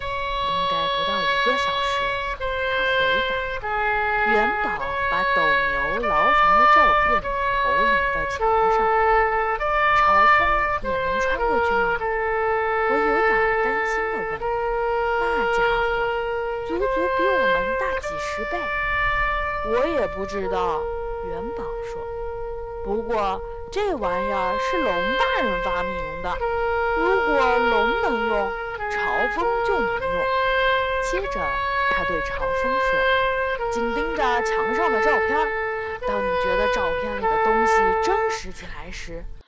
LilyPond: \new Staff \with { instrumentName = "oboe" } { \time 4/4 \tempo 4 = 50 cis''2 c''4 gis'4 | cis''4 d''4 cis''4 a'4 | d''4 c''8 ais'8 a'2 | ais'2 c''4 d''4~ |
d''4 ais'2. | c''2 ais'2 | gis'8 ais'8 c''4 cis''4 c''4 | ais'8 a'4. b'4 a'4 | }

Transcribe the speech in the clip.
应该不到一个小时，他回答。元宝把斗牛牢房的照片投影到墙上。朝风也能穿过去吗？我有点担心的问。那家伙足足比我们大几十倍。我也不知道，元宝说。不过这玩意儿是龙大人发明的，如果龙能用。朝风就能用。接着，他对朝风说：“紧盯着墙上的照片当你觉得照片里的东西真实起来时，